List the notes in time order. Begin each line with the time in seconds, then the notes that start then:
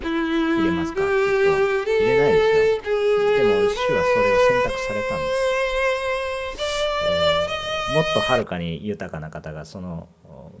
0.03 E4
0.95 G4
1.85 A4
2.84 G#4
3.75 B4
4.67 C5
6.58 D5
7.47 D#5